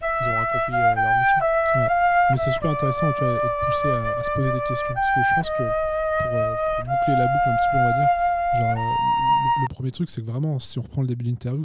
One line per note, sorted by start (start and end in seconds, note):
0.01 0.71 E5
0.71 0.94 F5
0.95 1.40 G5
1.40 1.87 E5
1.87 2.35 F5
2.36 2.60 E5
2.60 4.95 D5
4.95 5.42 G5
5.42 6.84 D#5
6.87 8.75 F5
8.75 9.67 A#5